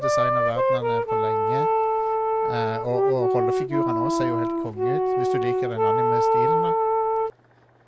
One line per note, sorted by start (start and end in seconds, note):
0.00 0.52 D5
0.54 0.79 C5
0.79 1.05 A#4
1.05 2.87 A4
2.88 3.14 G4
3.14 3.66 F#4
3.66 4.70 E4
4.73 5.74 F#4
5.74 7.30 A4